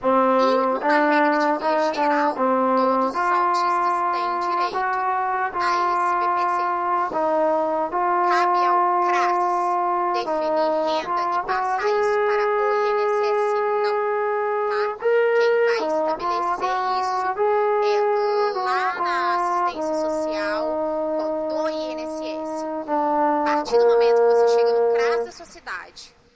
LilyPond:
\new Staff \with { instrumentName = "trombone" } { \time 4/4 \tempo 4 = 76 c'4 d'4 dis'8 d'8 c'4 | f'2 fis'4 f'4~ | f'4 dis'4 f'2~ | f'4 dis'4 f'8 fis'8 gis'4~ |
gis'2. ais'4 | dis'8 f'8 fis'4 gis'4. fis'8 | f'4 dis'2.~ | dis'4 d'4 ais2 | }